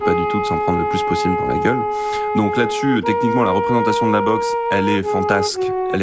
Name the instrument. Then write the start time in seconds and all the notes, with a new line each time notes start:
saxophone
0.00 G#4
3.02 A#4
5.00 G#4
5.50 F#4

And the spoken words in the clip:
pas du tout de s'en prendre le plus possible dans la gueule. Donc là-dessus, techniquement, la représentation de la boxe, elle est fantasque, elle